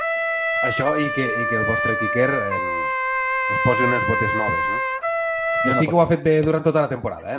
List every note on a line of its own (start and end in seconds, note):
0.00 0.83 E5
0.84 2.50 D5
2.50 5.00 C5
5.02 5.83 E5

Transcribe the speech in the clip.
Això i que, i que el vostre kicker eh, es posi unes botes noves, no? Que ja no sí que ho ha fet bé durant tota la temporada, eh?